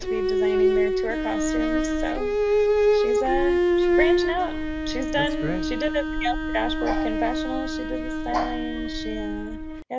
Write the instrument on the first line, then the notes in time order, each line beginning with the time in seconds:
viola
0.02 F#4
1.09 D#4
2.15 G#4
3.27 F4
4.37 D#4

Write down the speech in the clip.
to be designing their tour costumes. So she's uh she's branching out. She's done. She did a video for Dashboard Confessional. She did the styling. She uh yeah,